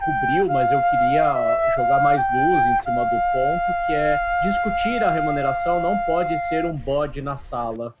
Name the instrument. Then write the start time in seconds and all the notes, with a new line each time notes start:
flute
0.00 G5
0.47 F5
1.34 E5
1.76 F5
2.16 G5
2.84 F5